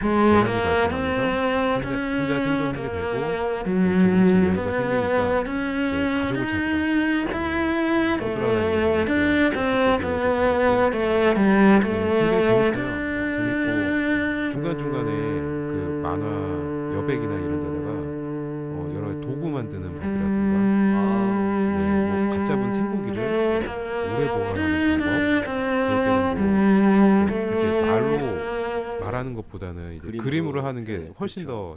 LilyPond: \new Staff \with { instrumentName = "cello" } { \time 4/4 \tempo 4 = 66 gis8 ais8 c'4 cis'4 ais4 | fis4 b4 cis'4 dis'4 | e'4 a4 d'8 c'8 b4 | a8 g8 a4 d'2 |
d1~ | d2 g2~ | g4. a8 ais4 dis'8 d'8 | c'4 g4 a4 ais4 | }